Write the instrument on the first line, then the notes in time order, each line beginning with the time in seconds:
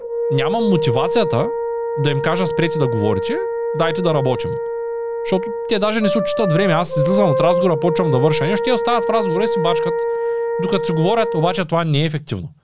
horn
0.00 A#4
6.00 D5
6.89 C5
7.70 A#4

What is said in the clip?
нямам мотивацията да им кажа спрете да говорите, дайте да работим. Защото те даже не се отчитат време. Аз излизам от разговора, почвам да върша нещо, те остават в разговора и си бачкат, докато си говорят, обаче това не е ефективно.